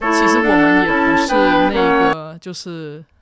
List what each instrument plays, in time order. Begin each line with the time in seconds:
0.00 bassoon A3, clarinet E4, oboe A4, flute C#5
0.41 bassoon D4, clarinet D4, flute F#5
0.84 bassoon C#4, clarinet E4, flute A5
1.27 bassoon B3, clarinet D4, oboe B4, flute G5
1.72 bassoon A#3, clarinet C#4, oboe C#5, flute F#5